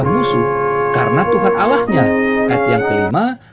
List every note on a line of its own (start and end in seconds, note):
0.00 1.24 C#3
0.00 1.88 F4
0.00 1.24 G#4
0.00 1.86 C#5
1.24 1.86 A#3
1.24 1.89 A#4
1.86 2.51 C4
1.86 2.49 D#4
1.86 3.11 G#4
1.86 2.48 D#5
2.49 2.80 C#4
2.49 3.11 C#4
2.49 2.78 F5
2.78 3.11 D#4
2.78 3.09 F#5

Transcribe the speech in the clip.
musuh karena Tuhan Allahnya. Ayat yang kelima,